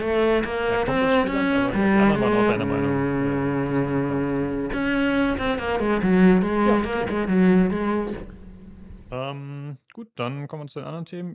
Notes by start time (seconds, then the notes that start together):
0.00 A3
0.44 A#3
0.86 C4
1.27 C#4
1.74 G3
2.14 G#3
2.55 C#3
4.73 C#4
5.38 C4
5.58 A#3
5.79 G#3
6.02 F#3
6.41 G#3
6.84 A#3
7.09 G#3
7.27 F#3
7.70 G#3